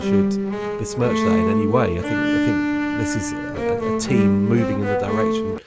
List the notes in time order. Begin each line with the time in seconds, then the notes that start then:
0.00 G3
0.51 G#3
1.02 A3
2.02 D4
3.57 A#3
3.80 A3
4.06 G3
4.56 C4
4.82 B3
5.06 A3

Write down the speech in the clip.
should besmirch that in any way. I think I think this is a, a team moving in the direction,